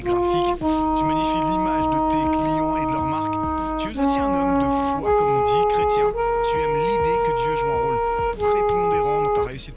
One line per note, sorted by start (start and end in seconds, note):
0.00 0.56 F4
0.57 3.90 D#4
3.91 5.01 C#4
5.01 6.12 G#4
6.13 8.35 A#4
8.35 9.46 G#4